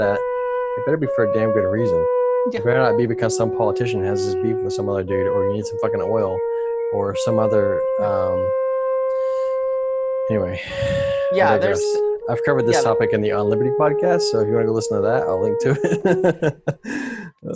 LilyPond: \new Staff \with { instrumentName = "horn" } { \time 4/4 \tempo 4 = 118 b'2 cis''4. b'8~ | b'4 ais'4 fis'2~ | fis'2 b'4 ais'4~ | ais'2 c''2~ |
c''1~ | c''4 cis''2 gis'4 | ais'2 gis'2~ | gis'4 ais'2 gis'8 fis'8 | }